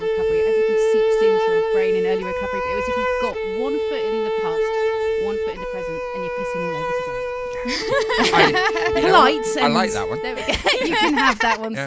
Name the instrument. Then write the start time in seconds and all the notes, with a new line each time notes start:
violin
0.00 A4
2.21 B4
3.33 A4
5.56 B4
7.79 A4